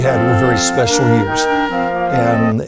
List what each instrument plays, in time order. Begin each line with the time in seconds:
0.00 bassoon F3, clarinet C4, oboe A4, flute F5
0.83 bassoon A#3, clarinet D4, oboe A#4
1.25 bassoon D#3, clarinet D#4, flute G5
1.47 clarinet D4
1.68 bassoon F3, clarinet C4, flute F5
1.91 clarinet A#3
2.10 clarinet C4, oboe A4
2.32 flute D#5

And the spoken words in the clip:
had were very special years and,